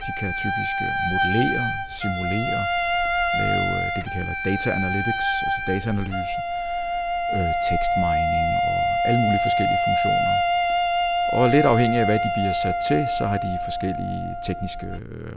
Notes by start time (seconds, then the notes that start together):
0.00 G5
1.99 F5
4.05 G5
6.10 F5